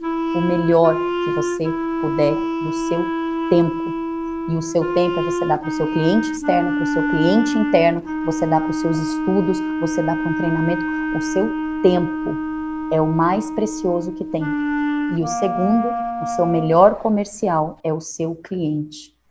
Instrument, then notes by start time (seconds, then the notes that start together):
clarinet
0.00 E4
0.81 F4
1.61 E4
4.78 F4
5.59 D#4
6.40 D4
8.02 D#4
14.38 D4
15.19 A#3